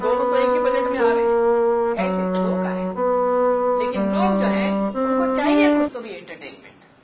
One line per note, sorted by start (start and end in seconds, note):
0.00 0.96 B3
0.97 1.96 A#3
1.97 2.94 F#3
2.94 3.93 B3
3.93 4.92 G3
4.93 5.42 C4
5.42 5.88 D4